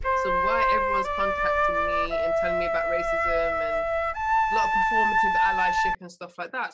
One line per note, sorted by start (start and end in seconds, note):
0.03 1.03 C5
1.03 2.07 D5
2.09 4.14 E5
4.14 5.95 A5